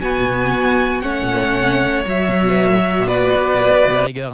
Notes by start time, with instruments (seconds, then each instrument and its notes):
0.00 cello B3, viola B3, violin F#4 G#5
1.01 cello A3, viola C#4, violin C#5 F#5
2.04 cello F#3, viola F#4, violin E5
3.05 cello B3, violin B4 D5